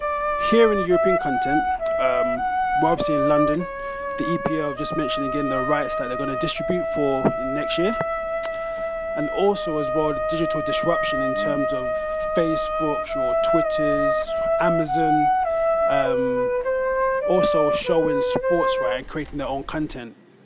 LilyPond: \new Staff \with { instrumentName = "flute" } { \time 4/4 \tempo 4 = 101 d''4. e''8 fis''4 e''4 | fis''4 d''4 cis''2 | dis''2. e''4~ | e''1 |
dis''1~ | dis''2 e''4 dis''4 | e''4 fis''4 e''4 b'4 | c''4 d''4 b'4 c''4 | }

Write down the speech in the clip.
Here in European content, um, we're obviously in London. The EPL, just mentioned again, the rights that they're going to distribute for next year. And also, as well, the digital disruption in terms of Facebook, your Twitters, Amazon, um, also showing sports right and creating their own content.